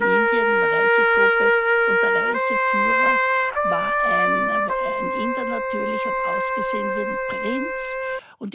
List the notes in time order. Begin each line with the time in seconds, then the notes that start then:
0.00 A#4
2.34 C5
3.55 D5
4.69 C5